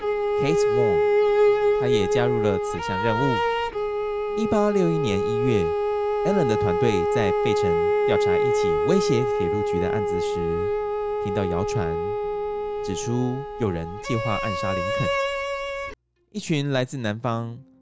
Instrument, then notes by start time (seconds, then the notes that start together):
violin
0.00 G#4
2.78 A#4
3.72 G#4
14.03 C#5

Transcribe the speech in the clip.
Kate Warne，她也加入了此项任务。一八六一年一月，Allen 的团队在费城调查一起威胁铁路局的案子时，听到谣传，指出有人计划暗杀林肯。一群来自南方、